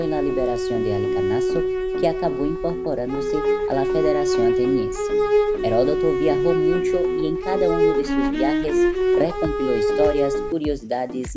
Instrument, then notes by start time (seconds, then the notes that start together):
viola
0.00 F#4
3.09 G#4
3.71 F#4
4.94 G#4
5.56 F#4
7.42 G#4
8.06 C#4
8.33 D#4
8.69 F4
8.94 F#4
9.30 G#4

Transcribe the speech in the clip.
en la liberación de Alicarnaso, que acabó incorporándose a la Federación Ateniense. Heródoto viajó mucho y en cada uno de sus viajes recompiló historias, curiosidades,